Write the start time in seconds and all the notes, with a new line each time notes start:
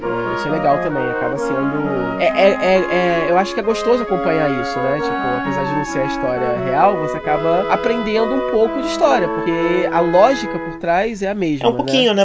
0.00 A#3 F4 A#4 C#5
0.23 G#3
0.44 F#3 A#3 D#5
0.68 F3 G#4
0.88 D#3 D#4 F#4 A#4
1.11 C5
1.33 A#3 C#4 F4 C#5
1.60 G#3
1.78 F#3 A#4 D#5
2.24 G#3 C4 G#4
2.69 C#3 F4 C#5
3.61 G#3 G#4 C5 D#5
4.05 C#4 C#5 F5
4.73 B3
4.96 A#3 C#4 F#5
5.17 G#3
5.44 F#3 A#5
5.63 D#4 A5
5.84 C#4 E4 G#5
6.32 A3 F#4 F#5
6.53 F#3 E5
6.75 B3 B4 D#5
7.19 E3 G#4 E5
8.11 B3 F#4 D#5
8.58 G#3 E4 E5
9.03 A3 C#5
9.25 A4
9.46 E3 B4
9.92 G#4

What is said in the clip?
É, isso é legal também, acaba sendo. É, é, é, é- eu acho que é gostoso acompanhar isso, né? Tipo, apesar de não ser a história real, você acaba aprendendo um pouco de história, porque a lógica por trás é a mesma. É um pouquinho, né?